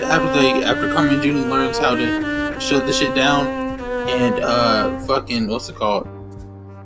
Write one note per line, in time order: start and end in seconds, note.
0.00 0.63 C4
0.63 1.26 D4
1.29 1.92 A#3
1.92 2.22 D#4
2.22 2.53 D4
2.54 3.79 C4
3.79 4.42 B3
4.42 5.05 C4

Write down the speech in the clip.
After they after Carmen Junie learns how to shut the shit down and uh fucking what's it called?